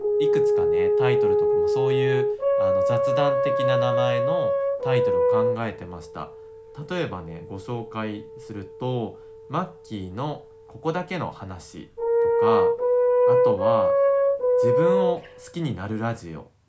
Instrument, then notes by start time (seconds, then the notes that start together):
horn
0.00 G#4
2.39 C#5
4.80 B4
5.59 A4
11.97 A#4
12.78 B4
13.57 C#5
14.39 B4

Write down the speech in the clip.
いくつかねタイトルとかもそういうあの雑談的な名前のタイトルを考えてました。例えばねご紹介するとマッキーのここだけの話とかあとは自分を好きになるラジオ